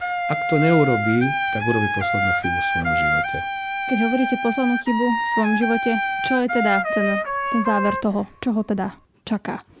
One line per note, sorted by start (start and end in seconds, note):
0.00 1.20 F5
1.20 1.60 G5
1.60 2.01 G#5
2.01 2.41 F5
2.43 2.83 G5
2.84 3.23 F5
3.23 4.84 G5
4.85 5.44 A#5
5.44 5.61 G#5
5.61 6.42 G5
6.48 6.84 F5
6.84 7.24 D#5
7.25 7.65 C#5
7.65 8.05 C5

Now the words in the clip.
Ak to neurobí, tak urobí poslednú chybu v svojom živote. Keď hovoríte poslednú chybu v svojom živote, čo je teda ten, ten záver toho? Čo ho teda čaká?